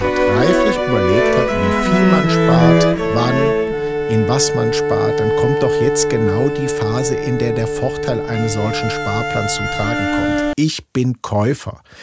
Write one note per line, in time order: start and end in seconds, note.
0.00 1.09 B3
0.00 0.35 D4
0.00 0.73 F#4
0.00 0.37 B4
0.35 0.72 E4
0.35 0.74 C#5
0.74 1.49 F#4
0.74 2.24 B4
0.74 1.47 D5
1.09 1.46 A3
1.47 1.85 G#3
1.47 2.23 B3
1.47 2.58 E5
1.85 2.21 F#3
2.21 2.95 E3
2.21 3.71 E4
2.21 2.60 A4
2.58 2.97 G#4
2.58 2.95 D5
2.97 3.71 A3
2.97 10.53 A4
2.97 3.71 C#5
3.71 9.82 D3
3.71 10.53 D4
3.71 8.33 F#5
8.33 10.53 F5
9.84 10.53 D4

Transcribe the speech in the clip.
hat, reiflich überlegt hat, wie viel man spart, wann, in was man spart, dann kommt doch jetzt genau die Phase, in der der Vorteil eines solchen Sparplans zum Tragen kommt. Ich bin Käufer,